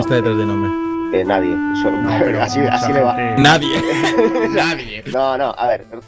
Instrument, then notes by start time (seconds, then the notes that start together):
clarinet
0.00 E4
1.22 D4
2.44 B3
3.59 E4